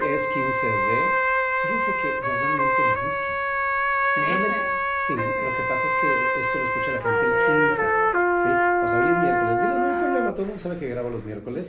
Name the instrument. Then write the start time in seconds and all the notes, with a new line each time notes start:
trumpet
0.00 C5
2.22 C#5
2.58 C5
2.95 C#5
5.18 C5
7.04 A#4
7.77 A4
8.13 F4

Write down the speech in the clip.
es 15 de... Fíjense que normalmente no, no es 15. Normalmente, 13, sí, 13 de lo que pasa es que esto lo escucha la gente Ah, el ya, ya, 15. es verdad, es verdad. Sí, o sea, hoy es miércoles. Digo, no hay problema, todo el mundo sabe que grabo los miércoles.